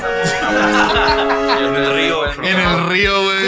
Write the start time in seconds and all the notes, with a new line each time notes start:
0.00 A#3 A#4 C#5 F#5
0.44 G#3 D#4 C5
0.86 C#4 G#4 E5